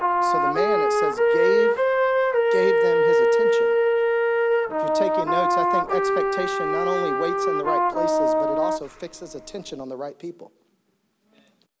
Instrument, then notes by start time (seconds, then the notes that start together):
trombone
0.00 F4
0.55 G#4
1.17 A#4
1.76 C5
2.33 A#4
4.69 D#4
5.26 F4
5.89 G4
7.64 F4
7.93 D#4